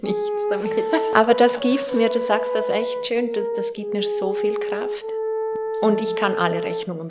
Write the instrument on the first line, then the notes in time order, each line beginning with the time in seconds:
horn
0.03 G#4
0.62 A4
1.25 B4
1.57 C#5
1.87 B4
3.14 A#4
3.75 G#4
5.00 A4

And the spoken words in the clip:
nichts damit. Aber das gibt mir, du sagst das echt schön, das, das gibt mir so viel Kraft. Und ich kann alle Rechnungen